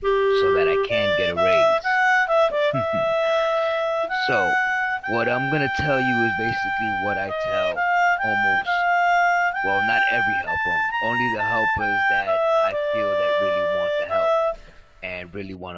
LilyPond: \new Staff \with { instrumentName = "clarinet" } { \time 4/4 \tempo 4 = 132 g'2 d''4 e''4 | fis''4 e''8 d''8 e''2~ | e''4 fis''2 g''4~ | g''1 |
dis''4 f''4 g''4 f''4~ | f''4 g''2 a''4 | ais''4 a''4 g''4 e''4 | d''2. e''4 | }